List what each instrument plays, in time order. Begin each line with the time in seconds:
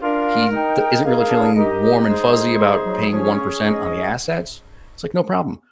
0.00 bassoon D4, trombone F4, clarinet A#4, flute F5
0.50 bassoon D#4, trombone D#4, flute G5
1.03 bassoon A#3, clarinet G#4, flute F5
1.27 trombone D4
1.53 bassoon D#3, trombone D#4, clarinet G4, flute D#5
2.06 bassoon G#3, clarinet G#4, flute C5
2.84 bassoon F#3
3.10 bassoon F3, trombone C#4, flute C#5
3.34 bassoon C#3
3.59 bassoon G#2, flute D#5